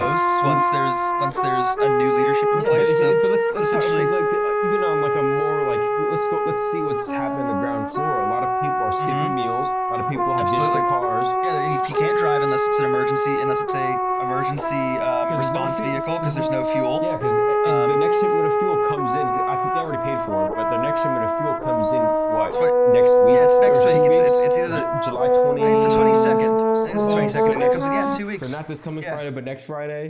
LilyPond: \new Staff \with { instrumentName = "trombone" } { \time 4/4 \tempo 4 = 68 f'4. fis'8 gis'4 ais'4 | gis'1 | cis'4 fis'2~ fis'8 f'8~ | f'8 fis'4 gis'2 fis'8~ |
fis'8 e'2 dis'4 gis'8~ | gis'4. fis'4 e'8 dis'16 e'8.~ | e'8 dis'4 b2~ b8 | e'8 b8 a4. gis8 a16 b16 cis'8 | }